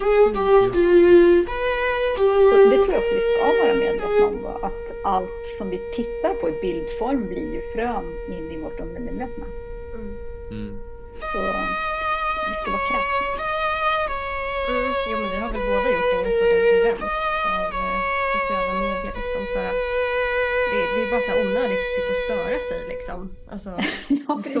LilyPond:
\new Staff \with { instrumentName = "viola" } { \time 4/4 \tempo 4 = 83 gis'8 g'8 f'4 b'4 g'4 | ais'4. gis'8 ais'2~ | ais'1~ | ais'2.~ ais'8 dis''8~ |
dis''4. cis''4 dis''4 cis''8~ | cis''4. b'4 ais'4 dis''8~ | dis''8 cis''2 b'4.~ | b'1 | }